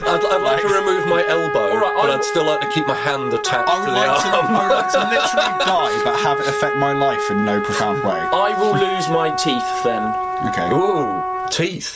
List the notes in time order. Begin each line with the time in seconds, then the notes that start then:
0.01 G#4
3.44 F#4
5.78 G#4
8.10 F#4